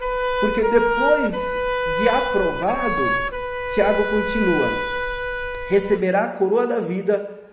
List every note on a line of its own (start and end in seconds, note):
0.00 0.62 B4
0.62 1.28 A#4
1.32 2.65 B4
2.67 3.31 C#5
3.31 5.98 B4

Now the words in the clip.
Porque depois de aprovado, Tiago continua: receberá a coroa da vida,